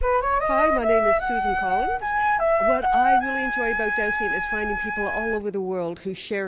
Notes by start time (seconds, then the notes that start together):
0.01 B4
0.21 C#5
0.40 D#5
0.82 E5
1.19 F#5
2.00 G#5
2.39 E5
2.80 F#5
3.20 G#5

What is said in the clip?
Hi, my name is Susan Collins. What I really enjoy about dowsing is finding people all over the world who share